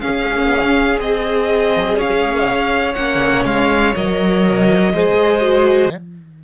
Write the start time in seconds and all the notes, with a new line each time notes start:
0.00 C#4 G#4 F5
0.98 C4 G#4 D#5
1.97 C#4 C#5 F5
2.94 A#3 C#4 F#5
3.44 G#3 F5
3.95 F#3 A#4 D#5
4.93 G#3 G#4 C5
5.41 F#4